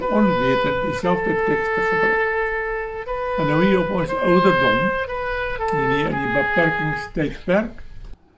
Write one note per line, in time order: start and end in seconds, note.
0.00 1.02 B4
1.03 3.06 A4
3.06 4.07 B4
4.07 5.08 C5
5.08 5.58 B4
5.58 6.09 A4
6.11 7.12 G#4